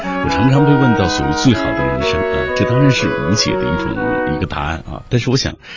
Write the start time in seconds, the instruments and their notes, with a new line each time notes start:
0.00 bassoon F#3, clarinet C#4, oboe C#5, flute G#5
0.26 bassoon E3, oboe B4
0.52 bassoon D#3, clarinet D#4, oboe A#4, flute F#5
1.00 bassoon G#3, oboe B4
1.21 oboe A#4
1.49 bassoon C#4, clarinet E4, oboe G#4, flute E5
1.75 bassoon B3
1.96 bassoon A#3, clarinet F#4, oboe C#5
2.45 bassoon B3, flute D#5
2.72 oboe B4
2.95 bassoon E3, clarinet G#4, flute C#5
3.44 bassoon F#3, clarinet F#4, oboe A#4
3.74 clarinet E4
3.93 bassoon B2, clarinet D#4, oboe F#4, flute B4